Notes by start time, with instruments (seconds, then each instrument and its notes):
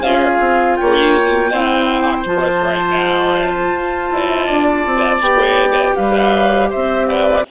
0.00 bassoon C#4, clarinet F4, oboe G#4, flute F5
0.39 bassoon C4
0.75 bassoon A#3, oboe C#5, flute G5
1.51 bassoon C4, clarinet E4, oboe C5
2.25 bassoon F3, clarinet F4, flute A5
3.72 bassoon F4
4.10 bassoon E4
4.46 bassoon D4, oboe D5
4.86 bassoon C4
5.20 bassoon B3, clarinet G4, flute G5
5.95 bassoon G3, oboe B4, flute F5
6.69 bassoon C4, oboe C5, flute E5
7.07 oboe B4, flute D5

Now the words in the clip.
there. We're using uh, octopus right now and and uh, squid, and so uh, once